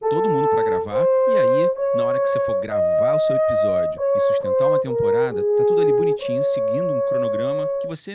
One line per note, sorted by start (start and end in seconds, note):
0.01 0.89 A4
0.91 1.76 C5
1.76 2.64 C#5
2.68 3.97 D#5
3.97 4.41 C#5
4.41 4.85 C5
4.86 5.30 A#4
5.30 6.18 G#4
6.19 7.95 C#5